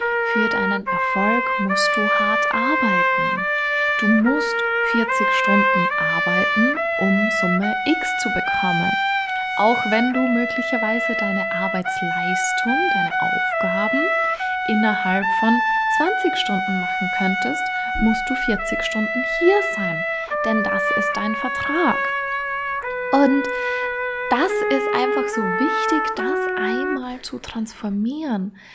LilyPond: \new Staff \with { instrumentName = "trumpet" } { \time 4/4 \tempo 4 = 71 ais'4 c''4 d''4 c''4 | d''4 ais'4 c''4 d''4 | e''4 fis''4 g''4 fis''4 | e''2 fis''4 g''8 fis''8 |
e''4 fis''4 a''4 fis''4~ | fis''2 e''2 | d''4 cis''2 b'4~ | b'4 gis'4 a'4 fis'4 | }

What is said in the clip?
Für deinen Erfolg musst du hart arbeiten. Du musst 40 Stunden arbeiten, um Summe X zu bekommen. Auch wenn du möglicherweise deine Arbeitsleistung, deine Aufgaben innerhalb von 20 Stunden machen könntest, musst du 40 Stunden hier sein, denn das ist dein Vertrag. Und das ist einfach so wichtig, das einmal zu transformieren,